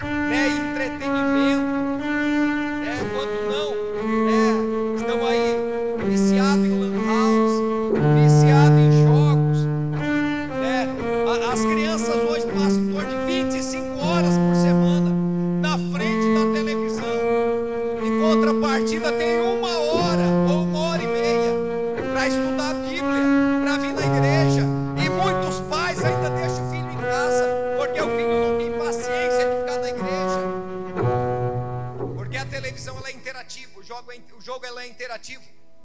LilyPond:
\new Staff \with { instrumentName = "double bass" } { \time 4/4 \tempo 4 = 60 d'4 cis'4 d'4 gis4 | a4 ais4 g4 a4 | d2 d'8 c'8 ais8 a8 | ais8 g8 c'4 f2 |
a4 ais4 a4 ais4 | f4 ais4 c'4 cis'4 | cis4 fis4 b,4 b4 | ais4 b4 fis4 b,4 | }